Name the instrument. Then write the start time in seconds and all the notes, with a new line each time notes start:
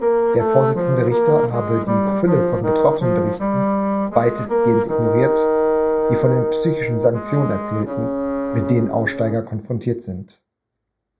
bassoon
0.00 A#3
0.37 A3
0.74 F3
1.10 A#3
1.52 G#3
1.85 G3
2.25 F3
2.61 D#3
2.99 F3
3.38 G3
4.10 G#3
4.48 A#3
4.87 D#3
7.12 G#3
7.84 C#3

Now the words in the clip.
der Vorsitzende Richter habe die Fülle von betroffenen Berichten weitestgehend ignoriert, die von den psychischen Sanktionen erzählten, mit denen Aussteiger konfrontiert sind.